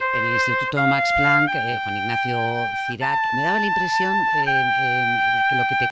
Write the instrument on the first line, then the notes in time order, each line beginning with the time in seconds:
trumpet
0.00 C5
0.76 F5
1.46 G5
3.00 A5
4.46 G5